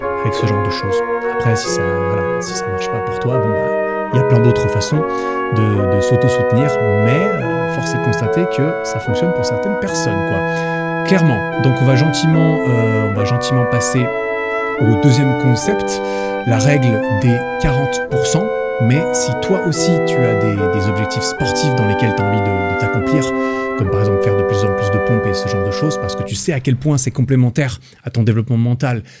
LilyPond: <<
  \new Staff \with { instrumentName = "trumpet" } { \time 4/4 \tempo 4 = 73 cis''1 | dis''4 b'4 cis''4 dis''4 | e''4 gis''4 fis''2 | gis''2 g''4 e''4 |
d''4 e''4 fis''4 g''4~ | g''8. a''16 g''4 fis''2 | e''4 fis''4 g''4 f''4 | e''4 d''2. | }
  \new Staff \with { instrumentName = "horn" } { \time 4/4 gis'4 ais'4 b'4 ais'4~ | ais'4 gis'4 fis'2 | gis'8 a'8 b'8 gis'8 cis''4 b'4~ | b'2. a'4 |
b'4 a'2 b'4 | c''4 b'4 c''4 b'8 a'8 | g'4 a'4 g'2~ | g'1 | }
  \new Staff \with { instrumentName = "trombone" } { \time 4/4 f'4. fis'8 gis'4 fis'4 | dis'2 cis'4 b4~ | b4 e'2 dis'4 | e'1 |
fis'4 e'4 d'2 | e'2. dis'4 | b4 c'4 d'2 | c'4 b2. | }
  \new Staff \with { instrumentName = "tuba" } { \time 4/4 cis'8 c'8 ais4 f4 fis4 | g4 gis4 ais4 b4 | gis4 e4 a4 b4 | e2 e'8 d'8 c'4 |
b4 cis'4 d'4 g4 | c'4 b4 a4 b4 | e4 a4 b2 | c'4 g2. | }
>>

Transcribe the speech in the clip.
avec ce genre de choses. Après si ça voilà, si ça marche pas pour toi, bon bah il y a plein d'autres façons de, s'auto-soutenir, mais euh, force est de constater que ça fonctionne pour certaines personnes quoi. Clairement. Donc on va gentiment, euh, on va gentiment passer au deuxième concept, la règle des 40%. Mais si toi aussi tu as des, objectifs sportifs dans lesquels tu as envie de, t'accomplir, comme par exemple faire de plus en plus de pompes et ce genre de choses, parce que tu sais à quel point c'est complémentaire à ton développement mental